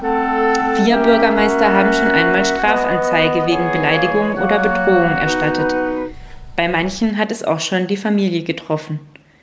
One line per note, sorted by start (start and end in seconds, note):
0.00 0.86 A3
0.00 0.87 C4
0.00 0.89 A4
0.00 0.87 F#5
0.86 2.59 A#3
0.86 2.62 C#4
0.86 1.34 G4
0.86 2.61 E5
1.35 3.50 F#4
2.63 3.48 B3
2.63 3.92 B3
2.63 3.49 D#5
3.48 4.35 E3
3.48 4.35 G#4
3.48 5.23 C#5
3.92 4.14 A#3
4.14 4.36 G#3
4.35 5.20 F#3
4.35 5.23 A#3
4.35 6.09 F#4
5.20 6.07 B2
5.20 6.10 D#4
5.20 6.10 B4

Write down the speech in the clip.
Vier Bürgermeister haben schon einmal Strafanzeige wegen Beleidigung oder Bedrohung erstattet. Bei manchen hat es auch schon die Familie getroffen.